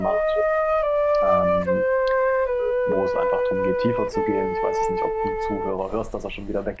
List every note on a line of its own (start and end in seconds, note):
0.00 0.82 D#5
0.82 1.64 D5
1.66 2.46 C5
2.46 4.10 B4
4.12 5.77 A4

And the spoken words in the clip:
macht, ähm, wo es einfach darum geht, tiefer zu gehen. Ich weiß jetzt nicht, ob du Zuhörer hörst, dass er schon wieder weg